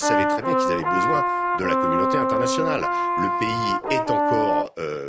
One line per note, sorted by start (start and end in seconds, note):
0.01 0.41 D4
0.42 0.82 C4
0.85 1.62 F4
1.62 2.80 C4
2.80 3.82 F4
3.87 4.06 D#4
4.06 4.66 D4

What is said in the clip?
savaient très bien qu'ils avaient besoin de la communauté internationale. Le pays est encore,